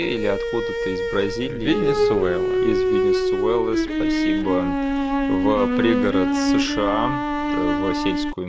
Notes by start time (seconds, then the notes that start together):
0.01 A#4
1.67 G#4
2.21 F#4
3.72 E4
3.88 D#4
4.45 C#4
5.55 B3
6.10 C#4
6.66 D4